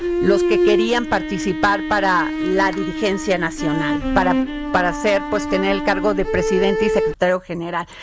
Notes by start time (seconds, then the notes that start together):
0.00 F4
0.88 D#4
3.58 D4
4.01 C4
4.46 D4
6.24 A4